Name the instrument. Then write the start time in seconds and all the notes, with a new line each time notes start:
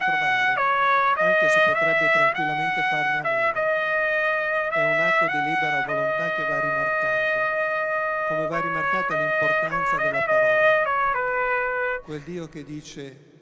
trumpet
0.00 F#5
0.56 C#5
1.16 D#5
1.74 E5
2.34 F#5
3.24 E5
3.55 D#5
4.71 E5
5.28 F#5
5.87 D#5
8.52 C#5
9.09 D#5
9.70 C#5
9.97 D#5
10.13 E5
10.27 D#5
10.85 C#5
11.14 B4